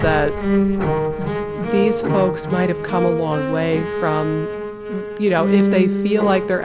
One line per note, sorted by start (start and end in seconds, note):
0.00 0.41 G#3
0.41 0.82 G3
0.84 1.25 D#3
1.25 1.64 G#3
1.64 2.05 A#3
2.07 2.48 D#3
2.48 2.89 G#3
2.89 3.30 A#3
3.30 3.71 C4
3.73 5.36 G#3
5.36 6.19 G3
6.22 6.63 G#3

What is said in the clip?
that these folks might have come a long way from, you know, if they feel like they're